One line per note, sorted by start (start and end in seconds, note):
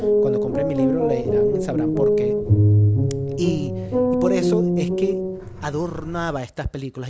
0.00 0.48 G#3
0.52 0.75 C#4
0.75 0.99 C4
0.99 1.24 A#3
1.27 1.50 G#3
1.50 1.72 F#3
1.72 1.94 D#3
1.94 2.42 G#3
2.47 2.95 G#2
2.95 3.42 C#3
3.42 3.90 F#3
3.92 4.40 B3
4.40 4.88 F3
4.88 5.36 F#3